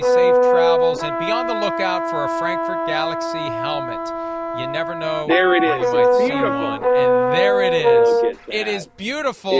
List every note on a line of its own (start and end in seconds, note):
0.00 0.98 B3
0.98 5.26 E4
5.31 5.79 F#4
5.79 6.30 B3
6.30 6.80 C#4
6.83 7.81 B3
7.81 8.31 A#3